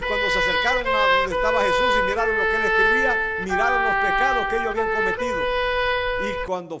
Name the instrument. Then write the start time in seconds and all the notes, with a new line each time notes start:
oboe
0.01 B4
0.84 C5
1.31 B4
2.16 A4
3.48 G4
4.75 A4
5.17 B4